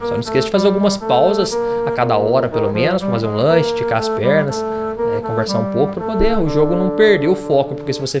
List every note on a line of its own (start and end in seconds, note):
0.00 0.23 A#3
0.25 0.50 A3
0.53 0.99 G3
0.99 1.49 A3
1.50 1.99 A#3
1.99 2.48 A#2
2.51 2.73 D#3
2.73 2.97 F3
3.00 3.21 G3
3.21 3.46 G#3
3.48 3.96 A#3
3.96 4.21 A3
4.22 4.47 G3
4.47 4.96 A3
4.96 5.21 A#3
5.22 5.47 A3
5.47 5.96 G3
5.98 6.43 A3
6.43 8.04 D3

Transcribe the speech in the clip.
Só não esqueça de fazer algumas pausas a cada hora, pelo menos, para fazer um lanche, esticar as pernas, é, conversar um pouco para poder o jogo não perder o foco, porque se você